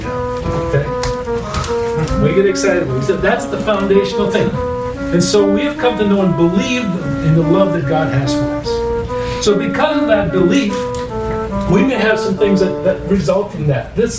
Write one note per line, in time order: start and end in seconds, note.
0.03 0.41 B3
0.41 0.83 E3
0.83 1.24 B3
1.25 1.42 A#3
1.42 1.62 G#3
1.66 2.06 A#3
2.06 2.45 C4
2.45 2.86 C#4
2.86 3.27 G#3
3.31 3.72 C#3
3.73 3.92 C#4
3.92 4.10 B3
4.10 4.51 A#3
4.53 4.93 B3
4.93 5.34 C#4
5.36 5.75 D4
5.75 6.16 D#4
6.18 6.98 E4
6.98 7.39 C#4
7.39 7.80 D4
7.81 8.22 C#4
8.23 8.63 D4
8.63 9.04 A#3
9.06 9.44 B3
9.44 9.85 C#4
9.87 10.26 D4
10.26 10.67 C#4
10.67 11.08 B3
11.08 11.49 A3
11.49 11.90 G3
11.91 12.33 A3
12.35 13.17 D3